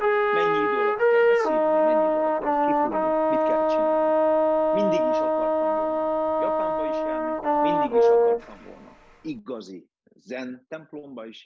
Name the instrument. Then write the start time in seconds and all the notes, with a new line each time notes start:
trombone
0.00 G#4
0.98 A#4
1.44 D#4
2.42 D4
2.92 D#4
7.43 D4
7.90 A#3